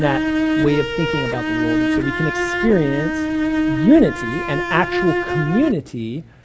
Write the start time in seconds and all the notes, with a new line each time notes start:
0.00 D#4
0.67 A#4
1.33 D#4
2.01 F4
2.72 D#4
4.04 F4